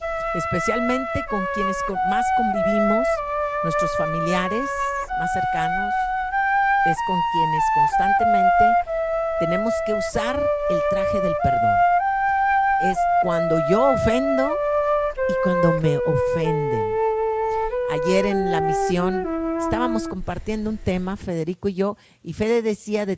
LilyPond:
\new Staff \with { instrumentName = "flute" } { \time 4/4 \tempo 4 = 95 e''2 cis''4 fis''4 | e''4 d''2 cis''4 | fis''2 g''4 ais''4 | a''8 g''8 f''4 e''2 |
d''2 f''4 g''4~ | g''8 f''8 e''2 d''4 | c''4 b'4 a'2 | b'4 g'4 fis'8 e'4. | }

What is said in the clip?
Especialmente con quienes más convivimos, nuestros familiares más cercanos, es con quienes constantemente tenemos que usar el traje del perdón es cuando yo ofendo y cuando me ofenden. Ayer en la misión estábamos compartiendo un tema, Federico y yo, y Fede decía de